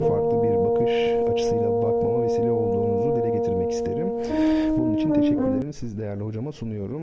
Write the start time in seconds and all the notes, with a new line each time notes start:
0.00 A#3
4.29 D#4
5.09 D4
5.37 C4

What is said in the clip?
farklı bir bakış açısıyla bakmama vesile olduğunuzu dile getirmek isterim. Bunun için teşekkürlerimi siz değerli hocama sunuyorum.